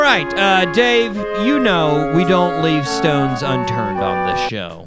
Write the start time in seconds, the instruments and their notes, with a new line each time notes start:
0.00 bassoon C#3, clarinet F4, oboe G#4, flute C#5
1.14 bassoon G#3, clarinet G#4, oboe C5, flute D#5
1.72 bassoon C#4, oboe C#5, flute F5
2.80 bassoon A3, clarinet C#4, flute F#5
3.13 bassoon G#3
3.41 bassoon F#3, clarinet F#4, flute A5
3.94 bassoon B3, oboe D5, flute G5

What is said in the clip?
right, uh, Dave, you know we don't leave stones unturned on this show.